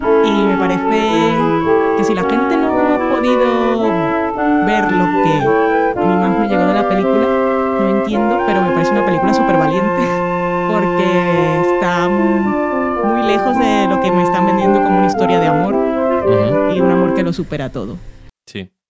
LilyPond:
<<
  \new Staff \with { instrumentName = "flute" } { \time 4/4 \tempo 4 = 111 a'2 b'4 cis''4~ | cis''4 d''2 e''4 | fis''4 a''4 g''4 f''4~ | f''4 e''2 f''8 g''8 |
gis''4 g''4 a''2~ | a''1 | g''2 a''4 g''4 | f''4 e''4 d''4 c''4 | }
  \new Staff \with { instrumentName = "saxophone" } { \time 4/4 e'4 fis'8 a'4 gis'8 g'4 | fis'2 b'4 a'4~ | a'4. b'8 cis''8 b'8 a'4 | d''4 c''2 ais'4 |
c''1~ | c''2. d''4~ | d''4 c''2~ c''8 b'8 | a'4 g'8 c''4 b'8 g'4 | }
  \new Staff \with { instrumentName = "clarinet" } { \time 4/4 cis'2 e'2 | cis'4 d'8 e'8 fis'4 e'4 | d'2 e'4 f'8 e'8 | d'8 g'2~ g'8 f'4~ |
f'4 e'4 f'2~ | f'1~ | f'4 e'4 f'8 e'8 d'4 | c'8 d'8 e'8. f'16 g'8 d'8 e'4 | }
  \new Staff \with { instrumentName = "tuba" } { \time 4/4 a8 gis8 fis4 e4 a4 | ais4 b2 cis'4 | d'4 f8 g8 a4 d'8 c'8 | b4 c'2 cis'4 |
c'8 ais8 c'4 f2~ | f4 f'4. e'8 d'8 c'8 | ais8 g8 c'4 f4 g4 | a8 b8 c'4 g4 c'4 | }
>>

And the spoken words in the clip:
Y me parece que si la gente no ha podido ver lo que a mí más me llegó de la película, no entiendo, pero me parece una película súper valiente porque está muy lejos de lo que me están vendiendo como una historia de amor y un amor que lo supera todo. Sí.